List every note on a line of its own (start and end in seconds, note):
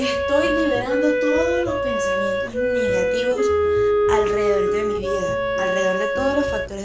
0.00 0.83 C#5
0.86 1.66 B4
1.66 2.49 C#5
2.53 3.35 B4
3.35 5.02 G#4
5.02 6.67 C#5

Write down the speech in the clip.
estoy liberando todos los pensamientos negativos alrededor de mi vida, alrededor de todos los factores